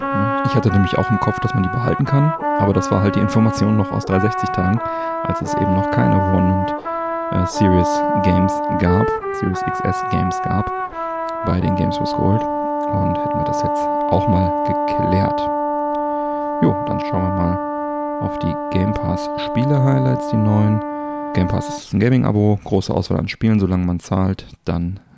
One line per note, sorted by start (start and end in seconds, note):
0.00 0.67 C#4
0.67 2.03 F#4
2.04 2.38 E4
2.40 2.71 D4
2.71 4.07 C#4
4.10 4.76 F#4
4.76 5.44 E4
5.45 6.81 D4
6.84 7.52 E4
7.52 8.85 D4
8.85 9.19 A4
9.21 9.54 G4
9.54 10.90 F#4
10.91 11.59 E4
11.61 21.84 D4